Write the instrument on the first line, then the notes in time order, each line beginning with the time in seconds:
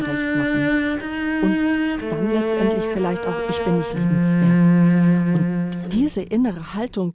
cello
0.00 D4
1.00 D#4
2.00 A3
2.96 A#3
3.94 F3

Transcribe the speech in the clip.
recht machen. Und dann letztendlich vielleicht auch, ich bin nicht liebenswert diese innere Haltung,